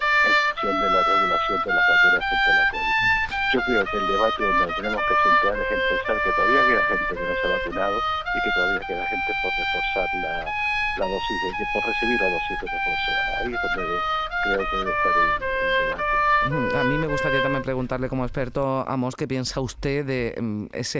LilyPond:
\new Staff \with { instrumentName = "oboe" } { \time 4/4 \tempo 4 = 109 d''4 e''2 f''4 | g''4 a''4 g''8 f''8 dis''4 | d''8 dis''16 f''16 d''4 c''4 d''4~ | d''4 c''4 dis''4 f''4 |
g''2. gis''4 | ais''4 gis''2 g''4~ | g''8 f''8 dis''4 f''8 dis''8 d''4 | c''4 d''4 b'4 c''4 | }